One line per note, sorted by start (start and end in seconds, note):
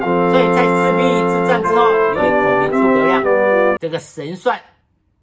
0.00 1.64 F3
0.00 1.62 C4
0.00 2.17 A4
0.00 1.61 F5
1.62 2.18 A3
1.62 1.89 F4
1.62 2.14 C5
1.91 2.16 E4
2.14 2.72 B3
2.14 2.70 D4
2.14 3.51 G4
2.14 2.68 D5
2.71 3.22 C4
2.71 3.23 C4
2.71 3.24 E5
3.22 3.77 G3
3.22 3.75 B3
3.22 3.77 D5
3.51 3.77 F4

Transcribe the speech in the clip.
所以在赤壁之战之后，由于孔明、诸葛亮这个神算，